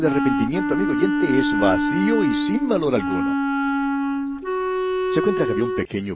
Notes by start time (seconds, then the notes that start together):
0.00 C#4
0.50 D4
2.93 C#4
4.42 F#4